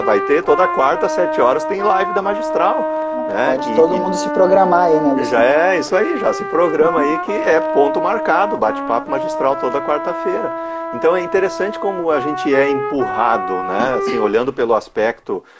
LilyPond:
\new Staff \with { instrumentName = "trombone" } { \time 4/4 \tempo 4 = 134 g'4 f'4 dis'2 | f'4 dis'2. | d'1~ | d'4~ d'16 g'2 f'8.~ |
f'16 dis'2. cis'8.~ | cis'16 dis'4 e'2~ e'8.~ | e'2. fis'4 | gis'4 fis'2 g'4 | }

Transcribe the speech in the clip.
Vai ter toda quarta, às sete horas, tem live da Magistral. Né? Pode e, todo e, mundo se programar aí, né? Já é isso aí, já se programa aí que é ponto marcado, bate-papo magistral toda quarta-feira. Então é interessante como a gente é empurrado, né? Assim, olhando pelo aspecto